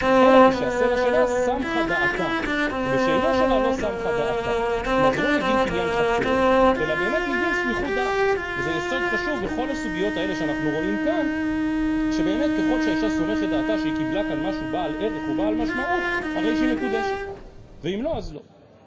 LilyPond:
\new Staff \with { instrumentName = "cello" } { \time 4/4 \tempo 4 = 111 c'4 b2 e'8 f'8 | e'8 d'8 c'2 ais4~ | ais4 c'8 d'8 c'8 ais4 c'8~ | c'8 f'2 g'4 f'8~ |
f'4. dis'2~ dis'8~ | dis'1~ | dis'1~ | dis'4 f'4 dis'4 g'4 | }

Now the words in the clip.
אלא כשהסלע שלה סמכה דעתה, ובשאינו שלה לא סמכה דעתה. כלומר זה לא מדין קניין חצר, אלא באמת מדין סמיכות דעת. וזה יסוד חשוב בכל הסוגיות האלה שאנחנו רואים כאן, שבאמת ככל שהאישה סומכת דעתה שהיא קיבלה כאן משהו בעל ערך ובעל משמעות, הרי שהיא מקודשת. ואם לא, אז לא.